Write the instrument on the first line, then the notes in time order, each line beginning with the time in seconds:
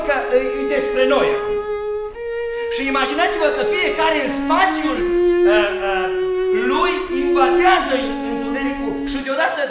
viola
0.00 G#4
2.14 A#4
2.85 G#4
4.24 C#4
4.62 D#4
4.96 F4
5.66 F#4
7.08 F4
7.80 C#4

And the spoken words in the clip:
că e, e despre noi acum. Și imaginați-vă că fiecare în spațiul uh, uh, lui invadează întunericul și deodată